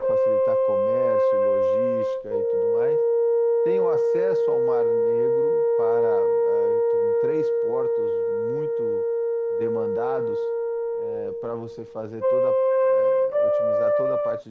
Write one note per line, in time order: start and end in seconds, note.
0.00 2.26 C5
2.30 12.20 A#4
12.20 13.32 C5
13.32 14.43 D5